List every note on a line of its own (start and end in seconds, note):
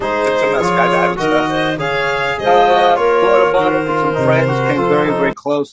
0.00 0.57 G#3
0.00 0.59 D#4
0.00 1.19 G#4
0.00 0.57 C5
0.57 1.18 F3
0.57 1.16 F4
0.57 1.16 C#5
1.16 1.77 D#3
1.16 1.75 F#4
1.16 1.48 A#4
1.16 1.77 D#5
1.49 1.79 C5
1.77 2.36 C#3
1.77 2.68 G#4
1.77 2.38 C#5
1.77 2.38 F5
2.38 2.97 G#3
2.38 2.98 C5
2.38 2.95 D#5
2.68 2.95 F#4
2.95 3.56 A#3
2.95 3.55 F4
2.95 4.75 A#4
2.95 3.54 C#5
3.56 4.15 D#3
3.56 3.85 F#4
3.56 5.33 C5
3.86 4.14 F4
4.14 4.75 C3
4.14 4.43 D#4
4.47 4.76 F#4
4.75 5.33 F3
4.75 5.06 F4
4.75 5.33 A4
5.07 5.33 D#4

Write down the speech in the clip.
Did some of that skydiving stuff? Uh, thought about it with some friends. Came very very close.